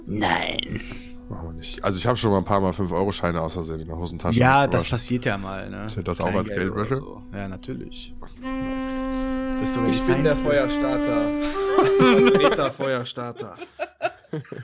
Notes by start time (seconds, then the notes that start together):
0.00 B3
8.42 C4
10.53 D4
11.53 G4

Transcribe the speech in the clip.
Nein. Machen wir nicht. Also ich habe schon mal ein paar Mal 5-Euro-Scheine aus Versehen in der Hosentasche. Ja, das passiert ja mal, ne? Das auch Kein als Geld Geldwäsche? So. Ja, natürlich. Nice. Das ist sogar Ich die bin der. Feuerstarter. Vertreter Feuerstarter.